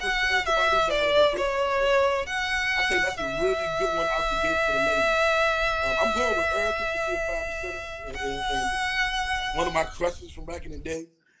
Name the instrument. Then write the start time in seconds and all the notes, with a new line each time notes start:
violin
0.00 F#5
0.45 E5
0.90 D5
1.37 C#5
2.26 F#5
3.16 E5
8.13 F#5